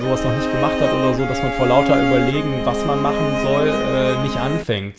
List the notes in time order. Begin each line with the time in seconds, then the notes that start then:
0.00 C4 D#4 G#4 D#5
1.16 C#4 F5
2.31 G#3 C4 D#5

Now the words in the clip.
sowas noch nicht gemacht hat oder so, dass man vor lauter Überlegen, was man machen soll, äh, nicht anfängt.